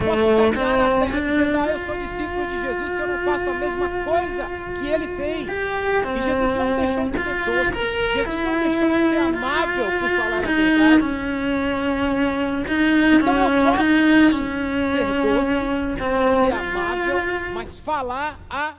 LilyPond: \new Staff \with { instrumentName = "cello" } { \time 4/4 \tempo 4 = 109 a4 c'4 d'4 f'4~ | f'1~ | f'2 g'4 c'4~ | c'4 f'4 ais'4 e'4~ |
e'4 f'2 dis'4 | cis'2. dis'4 | cis'4 dis'4 cis'2~ | cis'4 c'4 f'2 | }